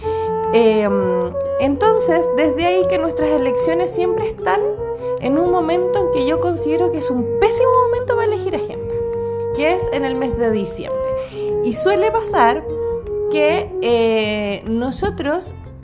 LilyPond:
\new Staff \with { instrumentName = "horn" } { \time 4/4 \tempo 4 = 138 a'2 b'4 cis''4 | b'2 cis''4 b'4~ | b'4 a'4 gis'4 ais'8 b'8 | cis''8 ais'8 b'2 ais'4 |
b'8 ais'2 gis'8 fis'8 gis'8 | ais'1~ | ais'4 c''4 gis'4 dis''4 | gis'4 ais'4 gis'4. fis'8 | }